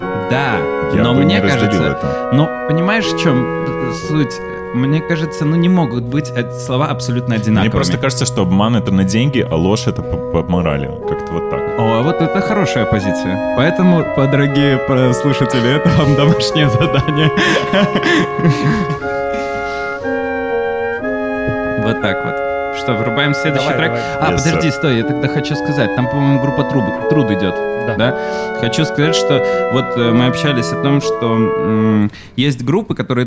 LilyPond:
<<
  \new Staff \with { instrumentName = "trumpet" } { \time 4/4 \tempo 4 = 60 fis''4 f''4 dis''4 cis''4~ | cis''2 dis''2~ | dis''2.~ dis''8 e''8 | fis''4 gis''4 e''4 dis''4~ |
dis''8 cis''2~ cis''8 f''4 | g''4 gis''4 f''2~ | f''4 fis''8 gis''8 a''4 gis''4 | fis''4 e''4 d''4 cis''4 | }
  \new Staff \with { instrumentName = "horn" } { \time 4/4 ais'8 b'8 cis''4. b'4. | ais'2 b'2~ | b'1 | cis''4 dis''4. cis''4. |
c''4 gis'2 cis''4~ | cis''4 dis''4 cis''2~ | cis''4 a'8 b'8 cis''2 | d''8 cis''8 b'4. gis'8 a'4 | }
  \new Staff \with { instrumentName = "trombone" } { \time 4/4 cis'4. fis'4. gis'4 | fis'1~ | fis'2. gis'4 | fis'4 dis'4 e'8 gis'8 a'4 |
gis'8 fis'8 f'2 gis'4 | ais'4 gis'2.~ | gis'4 fis'4 e'2 | a4 b4 e'2 | }
  \new Staff \with { instrumentName = "tuba" } { \time 4/4 fis8 gis8 ais4 b4 e4 | fis2 b,2~ | b,2 b8 ais8 gis4 | ais4 c'4 cis'4 fis4 |
gis4 cis2 cis'4 | c'8 ais8 c'4 cis'2~ | cis'4 d'4 cis'8 b8 a8 gis8 | fis4 g8 fis8 e4 a4 | }
>>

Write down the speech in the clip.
Да, Я но бы мне не разделил кажется, это. но понимаешь, в чем суть? Мне кажется, ну не могут быть э, слова абсолютно одинаковыми. Мне просто кажется, что обман это на деньги, а ложь это по, по морали. Как-то вот так. О, а вот это хорошая позиция. Поэтому, по- дорогие слушатели, это вам домашнее задание. Вот так вот. Что, врубаем следующий Давай, трек? давай. А, Yes, подожди, sir. стой, я тогда хочу сказать. Там, по-моему, группа Труб, Труд идет. Да. Хочу сказать, что вот э, мы общались о том, что м, есть группы, которые